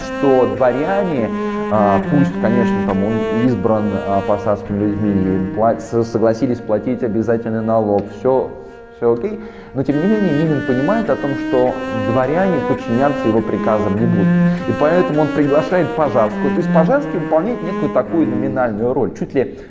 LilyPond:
\new Staff \with { instrumentName = "cello" } { \time 4/4 \tempo 4 = 103 c'4 ais4 gis4 g8 f8 | g4 a4 ais2 | dis2 ais2~ | ais1~ |
ais4 dis'4 d'4 dis'4 | c'4 b4 c'4 gis4 | f4 c'4 cis'8 c'8 ais8 gis8 | g8 f8 dis4 gis4 gis,4 | }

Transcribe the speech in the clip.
что дворяне, а, пусть, конечно, там он избран а, посадскими людьми, согласились платить обязательный налог, все все окей. Но тем не менее Минин понимает о том, что дворяне подчиняться его приказам не будут. И поэтому он приглашает Пожарского. То есть Пожарский выполняет некую такую номинальную роль. Чуть ли,